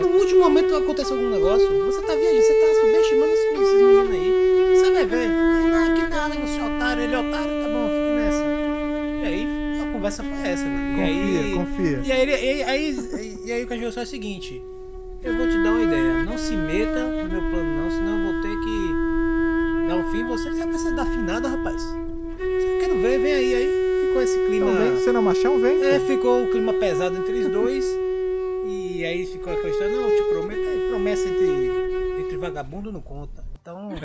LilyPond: \new Staff \with { instrumentName = "viola" } { \time 4/4 \tempo 4 = 59 fis'4 g'4 a'4. g'8 | fis'4 e'4 d'2~ | d'2 cis'2 | fis'2. e'4 |
dis'4 e'2.~ | e'2 fis'2~ | fis'1~ | fis'4 gis'4 fis'2 | }